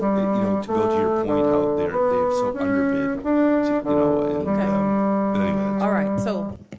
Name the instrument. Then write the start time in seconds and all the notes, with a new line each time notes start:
bassoon
0.00 G3
0.67 A3
1.25 D3
1.90 B3
2.53 C#4
3.24 D4
3.83 D3
4.44 G3